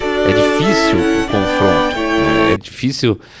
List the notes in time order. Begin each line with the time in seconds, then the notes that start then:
0.00 D4 F#4 A4 D5
0.62 C#4 E5
0.68 E4
0.97 F#5
1.26 B3 D4 D5 G5
1.93 A3 E4 C#5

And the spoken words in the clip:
é difícil o confronto, né? é difícil